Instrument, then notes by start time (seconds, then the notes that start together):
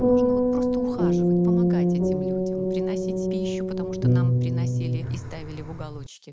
tuba
0.00 B3
0.98 F3
1.99 F#3
4.02 B2